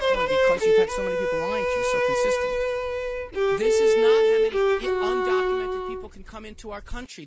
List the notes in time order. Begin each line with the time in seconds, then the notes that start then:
0.00 C5
0.14 B4
0.27 C5
0.60 A4
0.87 B4
3.34 G4
3.60 A4
4.52 G4
4.82 F#4